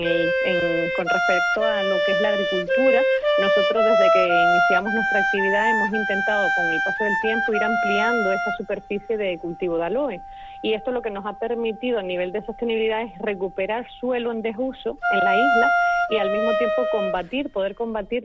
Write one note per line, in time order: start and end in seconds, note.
0.03 1.05 C5
1.05 1.59 F5
1.59 2.66 D5
2.67 3.21 C5
3.22 3.75 D5
3.75 4.28 E5
4.28 4.81 F5
4.84 5.36 G5
5.36 5.90 A5
5.91 6.97 G5
6.97 7.23 A5
7.23 7.50 G5
7.52 8.57 F5
8.57 15.00 G5
15.01 16.08 F5
16.08 17.15 D#5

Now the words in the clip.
el, con respecto a lo que es la agricultura, nosotros desde que iniciamos nuestra actividad hemos intentado con el paso del tiempo ir ampliando esa superficie de cultivo de aloe. Y esto lo que nos ha permitido a nivel de sostenibilidad es recuperar suelo en desuso en la isla y al mismo tiempo combatir, poder combatir